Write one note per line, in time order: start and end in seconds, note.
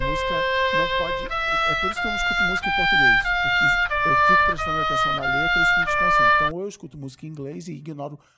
0.00 1.29 C5
1.29 1.94 E5
1.95 2.61 F5
2.62 3.24 G5
3.24 3.89 F5
3.89 4.54 D5
4.57 5.21 D#5
5.21 5.85 F5
5.85 6.51 D5